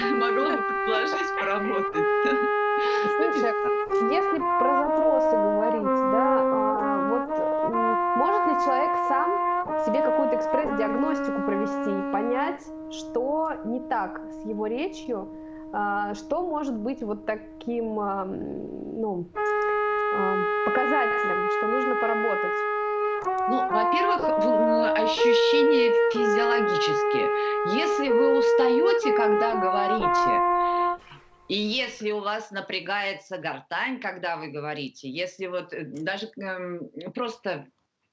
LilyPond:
\new Staff \with { instrumentName = "trombone" } { \time 4/4 \tempo 4 = 62 g'2 gis'2 | g'8 f'8 dis'4 c'4 cis'8 dis'8 | f'2 dis'4 cis'4~ | cis'4 dis'2.~ |
dis'1 | gis'1 | fis'8 f'8 dis'4 ais'4 gis'4~ | gis'4 ais'4 gis'8 fis'8 f'4 | }